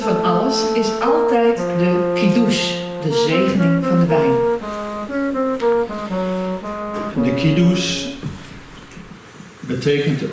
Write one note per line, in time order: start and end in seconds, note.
0.00 1.02 A3
1.03 1.54 A#3
1.56 3.09 F3
3.09 3.30 A#3
3.30 3.55 C4
3.56 3.81 C#4
3.81 4.06 C4
4.07 4.58 A#3
4.60 5.07 G#3
5.07 5.33 C#4
5.33 5.58 C4
5.60 5.85 A#3
5.88 6.09 G#3
6.09 6.60 F#3
6.61 7.12 G#3
7.14 8.16 C#3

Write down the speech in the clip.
van alles is altijd de kiddush, de zegening van de wijn. De kiddush betekent